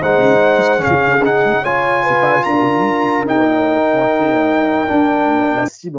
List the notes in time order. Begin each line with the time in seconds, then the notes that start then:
0.00 G#3 D#4 C5 F#5
0.78 C#4 G#4 F5
0.85 C#3
1.24 D#4 F#5
1.62 F4 C#5 G#5
2.03 B4
2.43 D4 A#4 A#5
3.26 D#4 G5
4.87 D4